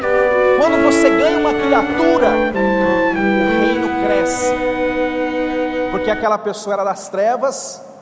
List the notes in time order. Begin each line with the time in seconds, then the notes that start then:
0.00 B3 G4 B4 D5
0.31 F#4
0.62 C#4 E4 A4 E5
1.25 D4 F#5
1.58 C#4
1.89 B3 B4
2.20 A3 G5
2.51 G3 E4 C5 A5
2.84 F#3
3.14 G3 B4 G5
3.47 A3
3.75 B3 F#5
4.38 D#4